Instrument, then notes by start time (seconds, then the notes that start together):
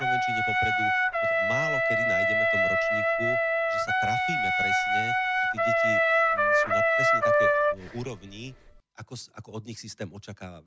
trumpet
0.00 F#5
1.13 E5
3.87 F#5
5.57 E5
6.37 D5
6.69 E5
7.21 D5